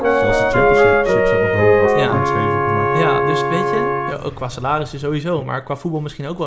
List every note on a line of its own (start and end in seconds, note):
0.00 0.52 A#3
0.00 0.27 C#4
0.00 1.42 C#5
0.00 0.53 F#5
0.27 0.52 D#4
0.52 1.06 G#3
0.52 0.77 F4
0.52 1.05 F5
0.77 1.03 G#4
1.05 1.58 F#3
1.05 1.58 A#4
1.05 2.08 D#5
1.42 1.55 A#4
1.56 2.10 G#3
1.56 1.83 G#4
1.56 2.07 C5
1.83 2.09 F#4
2.08 4.17 C#3
2.08 4.16 F4
2.08 4.15 G#4
2.08 4.18 C#5